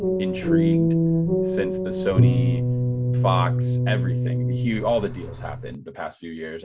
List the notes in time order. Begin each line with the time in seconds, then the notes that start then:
0.00 F#3
0.44 E3
1.26 F#3
2.16 B2